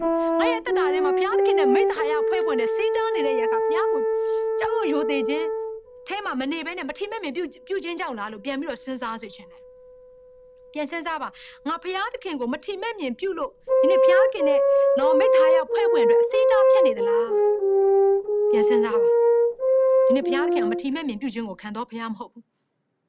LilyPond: \new Staff \with { instrumentName = "horn" } { \time 4/4 \tempo 4 = 92 e'4 fis'4 g'4 a'4~ | a'1~ | a'4 b'2.~ | b'1~ |
b'1~ | b'4 c''4 cis''4 c''4 | ais'4 c''4 ais'8 gis'8 g'4 | gis'4 ais'4 c''4 f'4 | }